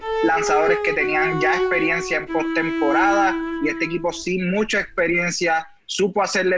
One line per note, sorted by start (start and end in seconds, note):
0.00 0.33 A4
0.33 0.98 G#4
0.98 2.27 F#4
2.27 4.22 E4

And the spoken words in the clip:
lanzadores que tenían ya experiencia en postemporada y este equipo sin mucha experiencia supo hacerle